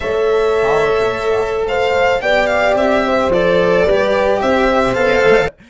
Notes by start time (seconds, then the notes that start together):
0.00 A3 A4 C#5 E5
1.67 C5 F5
2.20 B3 G4 D5 G5
2.46 F5
2.74 C4 E5
3.05 C5
3.29 F3 A4 D5
3.84 G3 G4 B4
4.41 C4 C5 E5
4.94 B3 A4 F5
5.21 A3